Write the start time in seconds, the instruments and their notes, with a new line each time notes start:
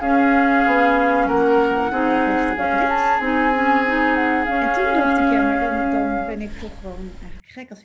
0.00 bassoon C#4, clarinet C#4, oboe G#4, flute F5
0.65 bassoon B3
1.27 bassoon A#3, oboe A#4, flute F#5
1.91 bassoon C4, clarinet D#4, oboe G#4
2.56 clarinet C#4, bassoon C#4, flute F5
2.88 flute A5
3.19 bassoon C4, clarinet D#4, flute G#5
3.53 clarinet C#4
3.86 clarinet D#4
4.14 flute F#5
4.45 clarinet C#4, bassoon C#4, flute F5